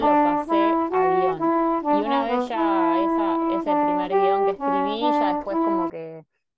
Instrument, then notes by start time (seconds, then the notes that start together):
saxophone
0.00 D4
0.46 E4
0.89 F#4
1.36 E4
1.82 D4
2.02 C#4
2.26 B3
2.52 E4
3.63 D4
4.08 G4
4.56 C#4
4.98 D4
5.48 E4